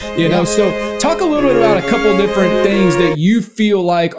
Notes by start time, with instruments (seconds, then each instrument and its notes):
0.00 cello G#3, viola G#4, violin C5 D#5
1.35 cello C#3, viola F4, violin G#4 C#5
1.79 cello C#4, viola G#4, violin C#5 F5
2.25 cello G#3, violin C5 D#5
2.47 viola F#4
2.70 cello A#3, viola F4, violin A#4 C#5